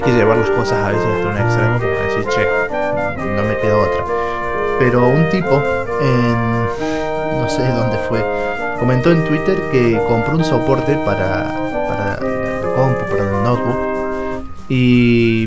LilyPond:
<<
  \new Staff \with { instrumentName = "trumpet" } { \time 4/4 \tempo 4 = 133 ais'2 c''4 ais'4 | dis''4 f''4 g''8 f''8 dis''4~ | dis''4 d''2 dis''4 | f''4 d''2 g''4~ |
g''2 f''4. dis''8~ | dis''2 f''4 g''4~ | g''2. dis''4 | d''2 c''2 | }
  \new Staff \with { instrumentName = "horn" } { \time 4/4 f'4 g'4 a'4 f'4 | ais'4 c''4 d''4 c''4~ | c''4 ais'2. | c''4 ais'2.~ |
ais'4 c''2 ais'4~ | ais'1~ | ais'4. c''8 d''4 c''4~ | c''4 b'4 g'2 | }
  \new Staff \with { instrumentName = "trombone" } { \time 4/4 d'4. dis'4 f'8 d'4 | g'4 f'8 dis'8 d'4 g'4 | f'2. ais4 | c'4 f'2 dis'4~ |
dis'2. d'4 | g'2 d'4 dis'4~ | dis'2 d'4 g'4 | gis'4 g'8 f'8 dis'2 | }
  \new Staff \with { instrumentName = "tuba" } { \time 4/4 ais8 a8 g4 f4 ais,4 | g4 a4 b4 c'8 ais8 | a4 ais4 gis4 g4 | a4 ais2 dis4 |
dis'8 d'8 c'8 ais8 gis4 ais4 | dis2 ais4 dis'4 | dis4 dis'4 b4 c'4 | f4 g4 c'2 | }
>>